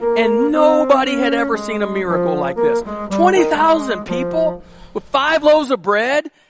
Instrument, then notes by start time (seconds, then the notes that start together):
bassoon
0.00 A#3
0.52 C4
1.03 C#4
1.52 G#3
2.07 F3
2.55 A#3
2.85 G#3
3.09 G3
3.33 D#3
3.54 G#3
4.08 F3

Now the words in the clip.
And nobody had ever seen a miracle like this. 20,000 people with five loaves of bread